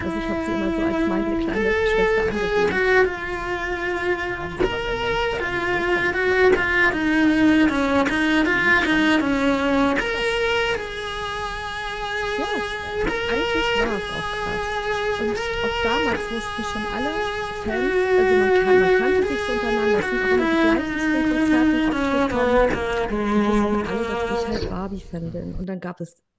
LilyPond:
\new Staff \with { instrumentName = "cello" } { \time 4/4 \tempo 4 = 78 e'2 a'4 gis'8 fis'8 | f'2 ais'4 f'4 | fis'8 f'8 dis'4 cis'8 dis'8 f'8 dis'8 | cis'4 ais'4 gis'2~ |
gis'4 ais'4 gis'2 | ais'4 gis'2 fis'4~ | fis'4 gis'4 fis'8 e'8 dis'4~ | dis'8 cis'8 b8 ais8 gis4 ais4 | }